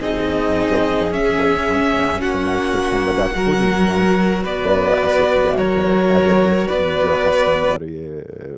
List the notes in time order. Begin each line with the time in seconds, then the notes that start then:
0.00 C4 D#4 G#4 D#5
1.10 C#4 E5
2.20 A#3 F#4 F#5
3.34 F#3 F#4 A#4
4.42 B3 B4 D5
5.56 F#3 A#4 C#5
6.67 B3 B4 D5